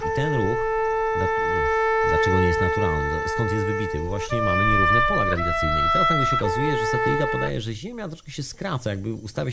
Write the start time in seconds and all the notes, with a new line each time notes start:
0.00 A4
4.29 D5
5.36 E5
6.42 A4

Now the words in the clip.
I ten ruch, dlaczego nie jest naturalny? Skąd jest wybity? Bo właśnie mamy nierówne pola grawitacyjne. I teraz nagle się okazuje, że satelita podaje, że Ziemia troszkę się skraca, jakby ustawia